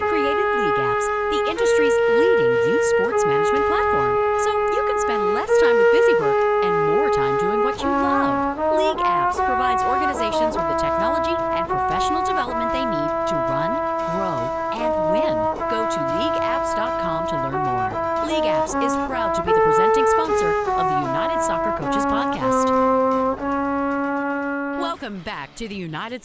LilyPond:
\new Staff \with { instrumentName = "trombone" } { \time 4/4 \tempo 4 = 77 gis'2 ais'2 | gis'2. ais'4 | gis'2 cis'4 dis'8 f'8 | fis'4 e'16 dis'16 e'4. fis'4 |
e'2. dis'4 | e'2~ e'8 fis'8 e'8 dis'8 | cis'8 e'8 a'4 gis'8 fis'8 e'4 | cis'8. c'4~ c'16 cis'2 | }